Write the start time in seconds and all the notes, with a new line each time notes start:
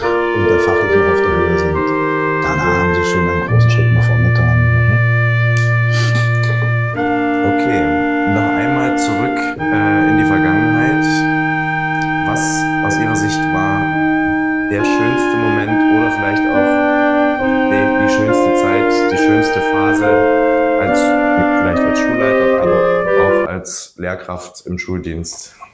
0.00 A#3 F4 A#4 D5
0.42 A3
0.87 G3 G4
1.31 F3
1.73 D#3 C5
2.60 F3 F4 A4
3.47 A#2 A#4 D5
6.93 A#3 D4 F5
9.57 D#3 D#4 G5
13.91 D#4
14.76 D4 F4 G#5
15.66 D#4 G5
16.51 B3 D4 D5
17.38 C4 D#4 C5
18.25 D4 F4 F5
18.70 A#4
19.11 D#4 G5
19.99 A3 C5 F5
20.85 B3 D4 D5
21.72 C4 D#4 D#5
22.17 G4 C5
22.61 F3 G#4 D5
23.03 G3 G4 B4
23.27 F4